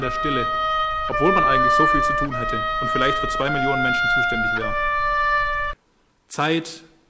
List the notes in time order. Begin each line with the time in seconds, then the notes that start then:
0.00 D#5
1.11 D5
2.30 D#5
3.45 F5
4.60 D5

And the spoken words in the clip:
der Stille, obwohl man eigentlich so viel zu tun hätte und vielleicht für zwei Millionen Menschen zuständig wäre. Zeit,